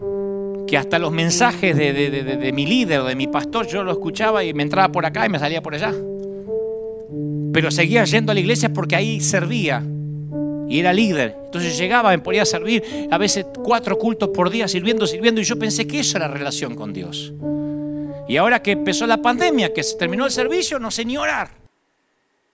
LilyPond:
\new Staff \with { instrumentName = "tuba" } { \time 4/4 \tempo 4 = 93 g2 f8 e8 d8 d'8~ | d'8 cis'8 d'8 ais8 g8 a8 d4 | fis4 g4 a4 d4~ | d1 |
d'4 cis'4 b4 a4 | d'8 cis'8 b8 a8 g4 a4 | d2. d'4 | cis'4 d'4 a4 b8 a8 | }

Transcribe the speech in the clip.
Que hasta los mensajes de, mi líder, de mi pastor, yo lo escuchaba y me entraba por acá y me salía por allá. Pero seguía yendo a la iglesia porque ahí servía y era líder. Entonces llegaba, me ponía a servir, a veces cuatro cultos por día, sirviendo, sirviendo, y yo pensé que eso era relación con Dios. Y ahora que empezó la pandemia, que se terminó el servicio, no sé ni orar.